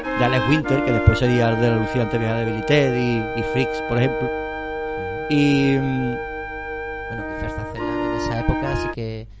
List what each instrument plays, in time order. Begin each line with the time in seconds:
0.00 bassoon C4, clarinet D#4, oboe C5, trumpet G#5
0.61 bassoon D4, clarinet F4, oboe A#4, trumpet F5
1.22 clarinet D#4, bassoon D#4, trumpet G5
2.44 bassoon D#3
7.16 bassoon D#4
7.75 bassoon D4, clarinet F4, trumpet A#5
8.34 clarinet D#4, bassoon D#4, trumpet G5
8.63 clarinet F4, trumpet G#5